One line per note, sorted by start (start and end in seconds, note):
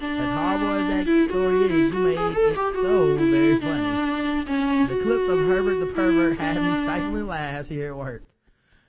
0.00 1.06 D4
1.06 1.27 E4
1.29 1.69 F#4
1.69 1.91 E4
1.92 2.14 F#4
2.16 2.33 G#4
2.33 2.54 A4
2.55 2.74 G4
2.74 3.16 F#4
3.18 3.60 E4
3.60 4.45 D4
4.46 4.88 C#4
4.88 5.94 F#4
5.94 6.37 E4
6.40 7.25 D4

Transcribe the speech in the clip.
As horrible as that story is, you made it so very funny. The clips of Herbert the pervert had me stifling laughs here at work.